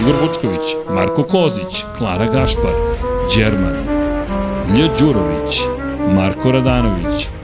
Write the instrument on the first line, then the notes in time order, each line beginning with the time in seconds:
bassoon
0.00 E3
0.42 D#3
0.84 E3
1.28 F#3
1.71 G#3
2.13 A3
2.53 A#3
3.00 B3
3.41 C#4
3.85 D4
4.27 G3
4.66 A3
5.11 D3
5.56 B3
5.76 C#4
5.96 D4
6.35 D#4
6.77 E4
7.02 D4